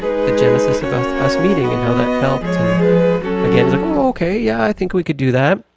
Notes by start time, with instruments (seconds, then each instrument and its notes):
0.00 cello G#3, viola D#4, violin G#4 B4
0.80 cello A#3, viola C#4, violin F#4 C#5
1.61 cello B3, viola B3, violin D#5
2.40 cello F3, viola G#3, violin G#4 C#5
2.82 violin B4
3.21 cello F#3, viola C#4, violin F#4 A4